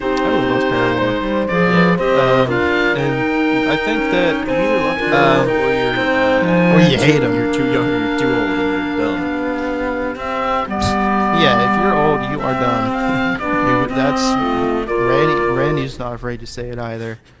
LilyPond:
<<
  \new Staff \with { instrumentName = "oboe" } { \time 4/4 \tempo 4 = 121 c''2. d''4 | dis''4 f''4 g''2~ | g''4 gis''2 g''4~ | g''4 gis''4 f''2~ |
f''1~ | f''8 e''4 d''2~ d''8~ | d''4 e''4 f''4 d''4 | dis''2 d''2 | }
  \new Staff \with { instrumentName = "horn" } { \time 4/4 g'2 c''4. b'8 | c''4 ais'2.~ | ais'4 c''4 ais'2 | c''2 ais'2~ |
ais'2~ ais'8 g'4.~ | g'1~ | g'1~ | g'4 f'4 ais'2 | }
  \new Staff \with { instrumentName = "clarinet" } { \time 4/4 dis'2. gis'4 | g'4 f'4 dis'2~ | dis'2 f'4 dis'4~ | dis'2 d'2~ |
d'1~ | d'8 c'4 b2~ b8~ | b4 c'2 d'4 | c'2 f'2 | }
  \new Staff \with { instrumentName = "cello" } { \time 4/4 c'4. ais8 gis8 g8 f4 | c'4 d'4 dis'2 | cis'4 c'4 d'4 dis'4 | c'4 f4 ais2~ |
ais2~ ais8 b4.~ | b8 c'4 g2~ g8~ | g4 c'2 b4 | c'4 a4 ais2 | }
>>